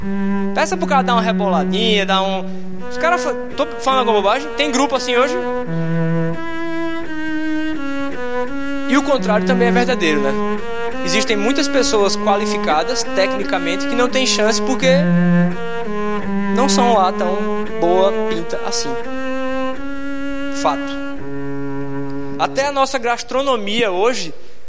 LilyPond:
\new Staff \with { instrumentName = "cello" } { \time 4/4 \tempo 4 = 85 g4 fis2. | b4 ais8 gis8 ais4 b4 | e4 e'4 dis'4 cis'8 b8 | cis'4 fis4 gis4 ais8 c'8 |
cis'4 gis4 ais8 c'8 cis'4 | gis4 f4 ais8 gis8 g4 | gis4 a4 ais4 c'4 | cis'2 cis2 | }